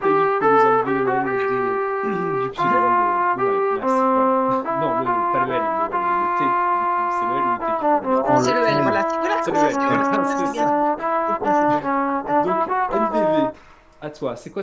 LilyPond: \new Staff \with { instrumentName = "trombone" } { \time 4/4 \tempo 4 = 142 g'4 a'4 g'8 fis'8 g'4~ | g'2 f'2 | g'4 c'2 e'4 | f'4 e'4 f'2~ |
f'2 e'8 d'8 c'8 d'8 | e'2~ e'8 d'8 cis'4~ | cis'4 d'4 e'4 d'4 | cis'4 d'8 e'8 fis'8 e'8 dis'4 | }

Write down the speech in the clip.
technique peut nous enlever le L de, du pseudonyme de, de Marion? Merci. Voilà. Non, le, pas le L, le, le T, du coup. C'est le L ou le T qu'il faut enlever? Non, C'est le L. L. Voilà, c'est voilà, C'est comme le ça, L, c'est voilà, voilà, c'est c'est bien, ça. c'est bien, c'est bien. Donc, NVV, à toi, c'est quoi